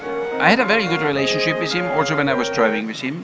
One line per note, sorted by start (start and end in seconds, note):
0.00 0.31 A#3
0.00 0.29 C#4
0.00 0.58 A#4
0.00 0.56 F#5
0.30 0.57 C4
0.30 0.58 D#4
0.57 1.13 C#4
0.57 0.85 F4
0.57 0.84 G#4
0.57 1.14 F5
0.84 1.13 F#4
0.84 1.12 A#4
1.14 1.67 G#3
1.14 2.24 G#4
1.14 1.68 C5
1.14 1.70 D#5
1.67 2.23 C#4
1.67 2.80 C#5
1.67 2.26 F5
2.24 2.53 C4
2.24 2.80 A#4
2.24 2.81 G5
2.53 2.81 A#3